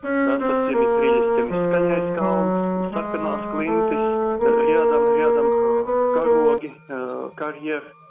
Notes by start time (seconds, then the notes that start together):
0.03 C#4
0.39 C4
0.73 A#3
1.49 F3
2.19 F#3
2.91 G#3
3.66 A3
4.39 A#3
5.84 B3
6.23 A#3